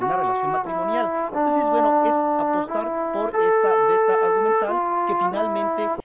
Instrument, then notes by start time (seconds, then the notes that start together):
trombone
0.00 F#4
0.65 E4
1.34 D4
2.67 E4
3.33 A4
4.67 F4
5.32 E4